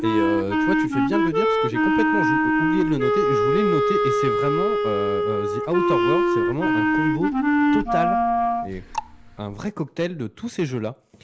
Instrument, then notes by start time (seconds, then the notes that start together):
clarinet
0.00 E4
0.48 D#4
0.88 C#4
1.09 E4
1.31 A4
1.71 D#4
2.96 G#4
5.70 F4
6.57 D#4
7.19 D4
7.31 C4
7.41 D4
7.84 A#3